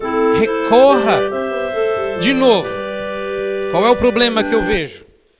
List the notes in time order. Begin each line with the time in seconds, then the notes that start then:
0.00 A3 C4 E4 A4
0.43 E4 A4 C5
0.86 G3 G4 C5 D5
1.07 B4
1.30 C4 C5 E5
1.50 B3
1.72 A3 A4
1.96 G3
2.15 F3 D5
2.60 G3 G4 B4
4.32 D4 G5